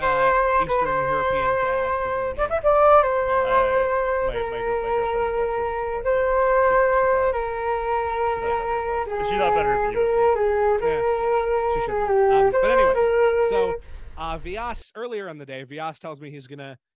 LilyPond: \new Staff \with { instrumentName = "flute" } { \time 4/4 \tempo 4 = 139 c''4. b'8 c''2~ | c''4. d''16 e''16 d''4 c''4~ | c''2 ais'2~ | ais'2 c''2~ |
c''4 ais'2.~ | ais'4 gis'2 ais'4 | gis'4 ais'2~ ais'8 gis'8 | g'4 c''4 ais'2 | }